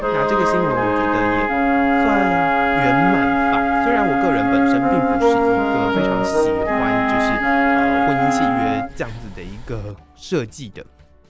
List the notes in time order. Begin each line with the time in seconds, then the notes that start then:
0.00 G#3 D#4 G#4 C5
0.74 D#4 G#4
1.46 C#3 C#4 F5
4.43 C#4
4.81 C4
5.19 A#3 A#4
5.55 G#3
5.93 F#3 D#5
6.32 D#3
6.65 G#3 C4 G#4
7.38 C#3 C#4 F5
8.13 C4